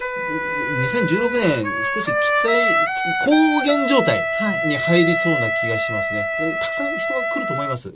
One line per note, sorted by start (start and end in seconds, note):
0.00 1.63 B4
1.63 2.04 C#5
2.06 2.47 D5
2.47 2.86 E5
2.86 3.27 F#5
3.30 3.68 G5
3.68 7.79 E5